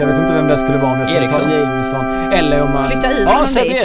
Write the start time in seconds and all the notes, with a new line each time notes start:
0.00 C4 G4 E5 G5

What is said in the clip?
Jag vet inte vem det skulle vara om jag skulle Eriksson. ta Jamison. Eller om man... Flytta ut Ja, Sebbe dit.